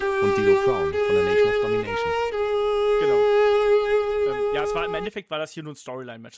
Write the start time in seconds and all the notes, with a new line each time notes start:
0.00 G4
0.92 G#4
1.85 A#4
2.31 G#4